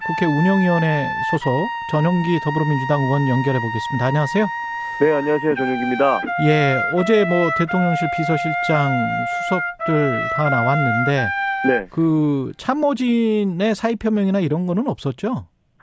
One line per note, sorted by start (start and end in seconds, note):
0.00 1.40 A5
1.40 5.55 A#5
5.55 6.25 G5
6.26 6.95 F5
6.96 7.66 E5
7.67 9.76 F5
9.79 10.44 E5
10.44 11.14 F5
11.15 11.85 G5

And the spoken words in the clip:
국회 운영위원회 소속 전용기 더불어민주당 의원 연결해 보겠습니다. 안녕하세요. 네, 안녕하세요. 전용기입니다. 예, 어제 뭐 대통령실 비서실장 수석들 다 나왔는데 네. 그 참모진의 사의 표명이나 이런 거는 없었죠?